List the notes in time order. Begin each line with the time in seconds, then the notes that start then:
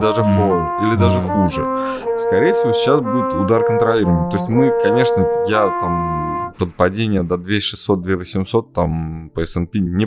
0.00 D#4
0.49 F4
0.97 D#4
1.26 D4
1.50 C4
2.02 A#3
3.02 C4
3.53 A#3
4.00 F3
4.52 A#3
5.52 F4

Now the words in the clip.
даже, Мгм. хо- или даже Мгм. хуже. Скорее всего, сейчас будет удар контролируемый. То есть мы, конечно, я там под падение до 2600, 2800 там по S&P не